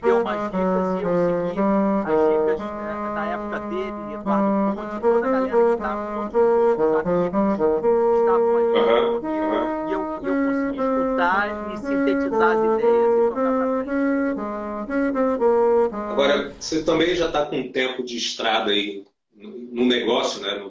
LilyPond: \new Staff \with { instrumentName = "bassoon" } { \time 4/4 \tempo 4 = 117 ais8 gis8 fis4 f4 g4 | dis4 gis2.~ | gis16 g4 gis8 ais8 c'8 ais8 gis8.~ | gis16 ais4 dis8 f8 g8 dis8 ais8.~ |
ais2 dis'2 | cis'4 c'4 gis4 cis'4 | a4 ais4 c'4 cis'4 | gis4 cis'8 c'8 ais4 gis4 | }